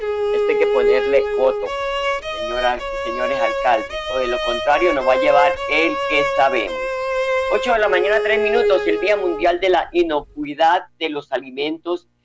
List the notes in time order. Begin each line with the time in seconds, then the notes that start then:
0.00 G#4
1.66 C#5
2.21 D#5
2.79 C#5
3.89 D#5
4.70 C#5
5.00 C5
5.56 C#5
6.66 C5
7.78 G#4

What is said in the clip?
esto hay que ponerle coto, señora, señores alcaldes, o de lo contrario nos va a llevar el que sabemos. 8 de la mañana, 3 minutos, el Día Mundial de la Inocuidad de los Alimentos